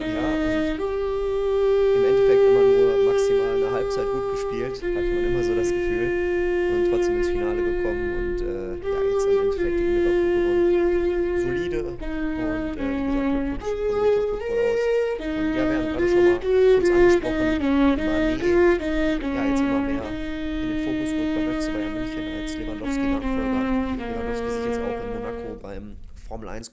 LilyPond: \new Staff \with { instrumentName = "viola" } { \time 4/4 \tempo 4 = 75 dis'4 g'2.~ | g'2 f'2~ | f'2. g'4 | f'2. dis'4 |
cis'4 gis'4 ais'4 dis'4 | f'8 fis'8 f'8 dis'8 cis'8 dis'8 f'8 dis'8 | cis'4 dis'2.~ | dis'8 cis'8 c'4 ais2 | }